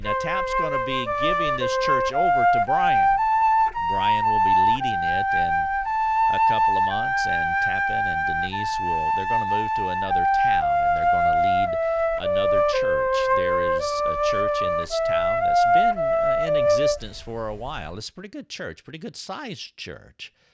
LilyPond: \new Staff \with { instrumentName = "flute" } { \time 4/4 \tempo 4 = 113 c''2 d''4 c''4 | f''4 g''4 a''4 ais''4 | a''4 g''2 a''4~ | a''4 g''2. |
a''2. g''4 | f''2 e''4 d''4 | c''2 d''2 | e''4 f''4 e''4 d''4 | }